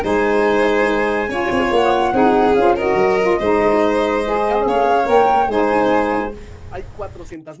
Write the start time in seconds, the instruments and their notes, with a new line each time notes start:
0.00 tuba G#3, saxophone D#4, violin C5, flute G#5
1.28 tuba C#4, saxophone F4, violin C#5
1.51 tuba C4
1.70 tuba A#3, flute F#5
2.12 tuba C4, saxophone D#4, violin G#4
2.54 tuba C#4, saxophone F4, flute F5
2.75 saxophone F#4, violin A#4, flute D#5
2.95 tuba F#3
3.20 saxophone F4
3.39 tuba G#3, saxophone D#4, violin C5
4.24 saxophone G#4
4.65 tuba C#4, violin C#5, flute F5
5.04 tuba A#3, saxophone A#4, flute G5
5.47 tuba G#3, saxophone D#4, violin C5, flute G#5